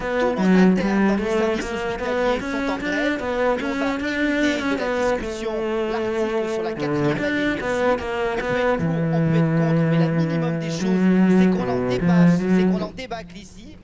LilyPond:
\new Staff \with { instrumentName = "cello" } { \time 4/4 \tempo 4 = 150 b4 fis4 g4 a4 | ais4 b4 cis'4 d'4 | b4 cis'4 d'4. cis'8 | b4 a2.~ |
a4 d4 d'4 b4 | ais4 b4 e2~ | e2. fis4~ | fis4 b,4 f4 fis4 | }